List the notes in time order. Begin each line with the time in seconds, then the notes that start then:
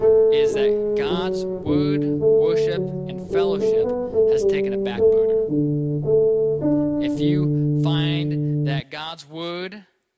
0.00 A3
0.52 G#3
1.09 F#3
1.66 D3
2.20 A3
2.74 F#3
3.31 G3
3.60 A3
3.83 B3
4.12 A3
4.40 G3
4.97 A3
5.47 D3
6.05 A3
6.61 D4
7.15 D3